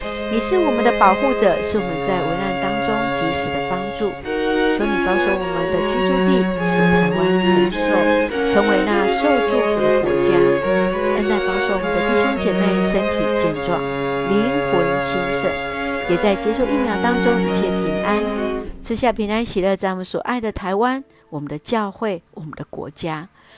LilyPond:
<<
  \new Staff \with { instrumentName = "violin" } { \time 4/4 \tempo 4 = 103 dis''2. f''4~ | f''2.~ f''16 fis''8.~ | fis''16 gis''4 ais''2 gis''8.~ | gis''16 ais''4 gis''4 fis''4 f''8.~ |
f''16 dis''4 cis''2 fis''8.~ | fis''16 f''4 dis''2 f''8.~ | f''1~ | f''4 fis''4 dis''2 | }
  \new Staff \with { instrumentName = "violin" } { \time 4/4 c''2. cis''4~ | cis''2.~ cis''16 ais'8.~ | ais'16 cis''2.~ cis''8.~ | cis''4~ cis''16 c''4 ais'4 gis'8 cis''16~ |
cis''8. c''8 gis'4 ais'8 b'8 cis''8.~ | cis''2~ cis''16 c''4 cis''8.~ | cis''1~ | cis''8 b'8 ais'2 gis'8 fis'8 | }
  \new Staff \with { instrumentName = "viola" } { \time 4/4 gis'1~ | gis'2.~ gis'16 fis'8.~ | fis'16 f'4 fis'2 gis'8.~ | gis'16 fis'8 f'8 dis'4 cis'8 dis'8 f'16 fis'16 gis'16~ |
gis'8. fis'8 f'4 fis'4.~ fis'16~ | fis'16 gis'4 ais'4 gis'4.~ gis'16~ | gis'1 | cis'2. c'4 | }
  \new Staff \with { instrumentName = "cello" } { \time 4/4 gis2. cis4~ | cis2.~ cis16 dis'8.~ | dis'16 cis'8 b8 ais8 gis8 fis4 f8.~ | f16 fis4 gis4 ais8 c'8 cis'8.~ |
cis'16 gis4 cis4 fis8 gis8 ais8.~ | ais16 gis4 fis4 gis4 cis8.~ | cis2. cis'8 b8 | ais8 gis8 fis2 gis4 | }
>>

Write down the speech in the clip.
你是我们的保护者，是我们在危难当中及时的帮助。求你保守我们的居住地，使台湾承受成为那受祝福的国家。恩待保守我们的弟兄姐妹身体健壮，灵魂兴盛，也在接受疫苗当中一切平安，赐下平安喜乐，在我们所爱的台湾、我们的教会、我们的国家。